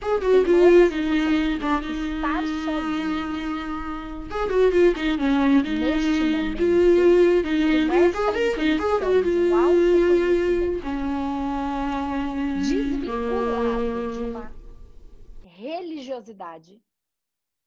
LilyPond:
\new Staff \with { instrumentName = "viola" } { \time 4/4 \tempo 4 = 133 gis'8 fis'8 f'4 dis'4. d'8 | dis'1~ | dis'4. gis'8 fis'8 f'8 dis'8 cis'8~ | cis'8 dis'2 f'4.~ |
f'8 dis'4 f'8 gis'8 ais'8 dis'8 gis'8 | fis'8 f'2.~ f'8 | cis'1~ | cis'4 ais2. | }